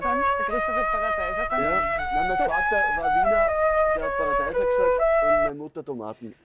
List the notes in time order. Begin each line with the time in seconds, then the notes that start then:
0.00 C#5
0.49 D#5
1.49 E5
1.98 F#5
2.50 G#5
3.02 F#5
3.24 E5
3.48 D#5
4.01 C#5
4.52 B4
4.99 E5